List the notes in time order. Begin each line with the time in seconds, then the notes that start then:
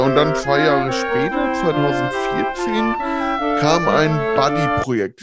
0.00 C4 G4 C5 E5
0.22 A#4
0.42 C#4 F4 G#4 F5
0.84 C4 A#4 C#5 G5
1.09 A#3
1.28 C4 E4 C5
1.70 D4 F4 F5
2.09 E4 G4 G5
2.53 F4 A5
2.75 D5
2.98 C#4 E4 E5
3.19 G5
3.37 D4 A4 F5
3.63 D5
3.81 G3 A#4 E5
4.02 A3 A4 C#5
4.44 D4 D5 F5